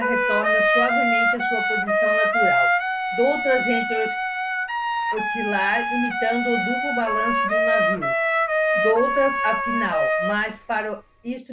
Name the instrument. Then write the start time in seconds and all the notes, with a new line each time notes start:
trumpet
0.00 B4
0.42 D#5
0.88 F5
1.39 F#5
1.86 D#5
2.32 F5
2.79 F#5
4.68 A#5
5.16 G#5
6.10 F#5
7.05 C#5
7.48 D#5
8.01 E5
8.47 D#5
8.96 C#5
9.90 D#5